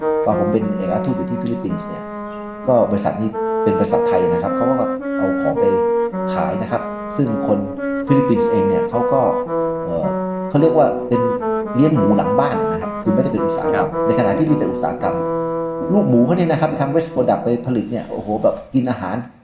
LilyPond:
\new Staff \with { instrumentName = "bassoon" } { \time 4/4 \tempo 4 = 108 dis8 f8 fis2 gis4~ | gis2 a4 ais4 | c'4 cis'4 ais4 fis4 | gis4 cis4 cis'8 b8 ais4 |
b4 e4 fis4 b,4 | b8 a8 gis8 e8 b8 a8 gis8 fis8 | e8 dis8 e4 b,4 e4~ | e1 | }